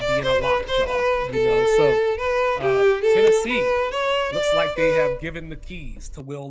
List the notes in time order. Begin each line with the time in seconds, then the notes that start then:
0.00 D5
0.23 C5
0.41 B4
0.67 C5
0.86 B4
1.32 A4
2.17 B4
2.61 G4
3.01 A4
3.48 B4
3.91 C#5
4.32 D5
4.76 B4